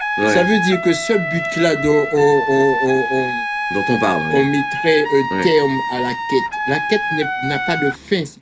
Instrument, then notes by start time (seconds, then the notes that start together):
trumpet
0.00 G#5
0.71 E5
2.16 A5
2.88 G#5
5.04 A#5
6.51 G#5
7.21 F#5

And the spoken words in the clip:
Ouais, ça veut dire que ce but-là dont on, on, on, on, Dont on parle. on mettrait un Ouais. terme à la quête. La quête n'a pas de fin.